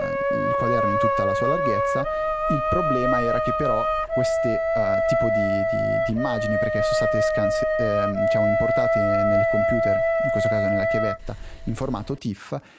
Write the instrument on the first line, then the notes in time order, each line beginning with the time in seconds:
flute
0.00 C#5
2.03 D#5
4.08 E5
6.15 D#5
8.14 E5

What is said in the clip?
il quaderno in tutta la sua larghezza. Il problema era che però queste uh, tipo di, di, di, immagini perché sono state scanse, eh, diciamo, importate nel computer, in questo caso nella chiavetta, in formato TIFF,